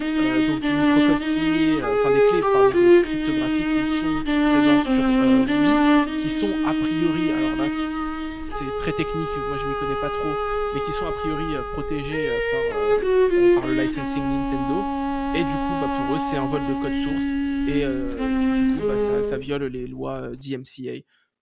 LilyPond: \new Staff \with { instrumentName = "viola" } { \time 4/4 \tempo 4 = 99 dis'4 d'4 dis'4 gis'4 | g'8 f'8 dis'2 d'4 | c'4 d'4 dis'2~ | dis'2 gis'2~ |
gis'1 | ais'4 gis'8 fis'8 f'8 dis'8 cis'4~ | cis'1~ | cis'2 c'4 gis4 | }